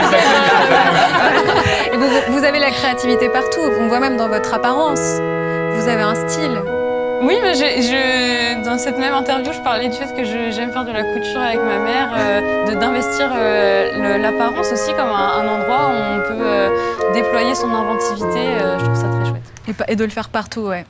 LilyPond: <<
  \new Staff \with { instrumentName = "trumpet" } { \time 4/4 \tempo 4 = 99 cis''4 fis''4 e''2 | dis''1 | e''2. fis''4~ | fis''1~ |
fis''2 gis''4 fis''4 | dis''4 f''4 dis''2~ | dis''4 f''2 cis''4 | dis''4 cis''4 c''8 ais'4. | }
  \new Staff \with { instrumentName = "horn" } { \time 4/4 ais'2 b'4 cis''4 | b'1~ | b'1~ | b'1~ |
b'2. ais'4 | gis'2 g'4 gis'4 | c''4 cis''2 f'4 | c''4 ais'4 a'4 f'4 | }
  \new Staff \with { instrumentName = "trombone" } { \time 4/4 fis'4 cis'4 gis'4 fis'4~ | fis'2 gis'4 a'8 fis'8 | gis'2. dis'4~ | dis'1~ |
dis'2. cis'4 | dis'4 cis'4 ais4 dis'4 | gis'2. ais'4 | f'2 dis'8 cis'4. | }
  \new Staff \with { instrumentName = "tuba" } { \time 4/4 fis2 gis4 ais4 | b4 a4 gis4 b4 | e2. b4~ | b1~ |
b2 gis4 ais4 | c'4 cis'2 c'4 | gis4 cis'4 cis8 cis'8 c'8 ais8 | a4 ais4 f4 ais,4 | }
>>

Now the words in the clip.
Et vous, vous- vous avez la créativité partout, on voit même dans votre apparence. Vous avez un style. Oui, mais je, je- dans cette même interview, je parlais du fait que je- j'aime faire de la couture avec ma mère, euh, de- d'investir euh, l'apparence aussi comme un, un endroit où on peut euh, déployer son inventivité. euh, je trouve ça très chouette. Et, de le faire partout, ouais.